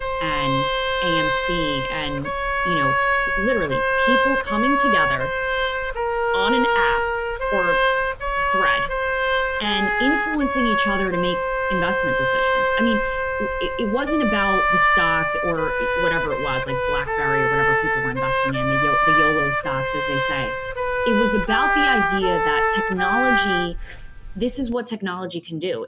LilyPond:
\new Staff \with { instrumentName = "oboe" } { \time 4/4 \tempo 4 = 81 c''2. cis''4~ | cis''4 c''4 cis''4 c''4 | ais'2 c''4 cis''4 | c''4 gis'4 cis''4 c''4~ |
c''2. d''4~ | d''4 b'4 c''8 b'8 a'4~ | a'8 c''8 d''4. c''4. | b'4 g'4 a'4 g'4 | }